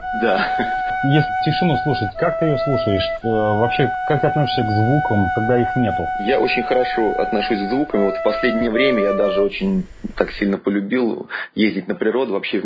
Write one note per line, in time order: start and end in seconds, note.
0.00 2.11 F#5
2.14 3.19 E5
3.20 7.90 F#5
7.90 8.69 E5
8.72 9.50 D5